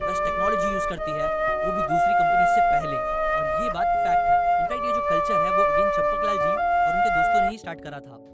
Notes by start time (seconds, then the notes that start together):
0.00 D5
0.96 D#5
1.87 F5
2.80 D#5
3.75 F5
4.69 D5
6.56 F5